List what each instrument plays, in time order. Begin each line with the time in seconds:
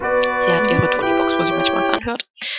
0.00 tuba B3, trombone F#4, horn B4, trumpet D5
1.01 tuba E4, trombone G4, trumpet G5
1.49 horn C#5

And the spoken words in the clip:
Sie hat Mhm. ihre Tony-Box, wo sie manchmal was anhört,